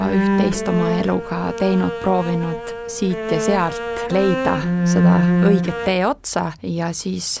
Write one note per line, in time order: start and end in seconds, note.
0.00 0.51 G3
0.53 1.04 A3
1.04 3.10 A#3
3.10 3.60 A3
3.60 4.10 A#3
4.10 4.61 C4
4.62 5.65 F3
5.65 5.91 A#3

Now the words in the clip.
üht-teist oma eluga teinud, proovinud siit ja sealt leida seda õiget tee otsa ja siis